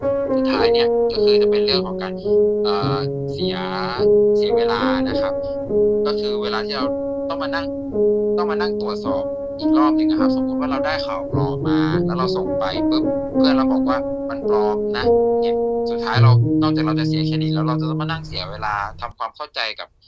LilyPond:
\new Staff \with { instrumentName = "tuba" } { \time 4/4 \tempo 4 = 106 cis'8 c'8 ais4 gis4 fis4 | gis4 cis4 fis4 gis4 | ais8 c'8 cis'4 gis2 | cis'2 gis2 |
cis'4 dis'4 c'4 cis'4 | cis8 dis8 f8 fis8 cis'8 dis'8 cis'8 c'8~ | c'8 cis'4 gis4 ais4.~ | ais8 ais,8 dis2. | }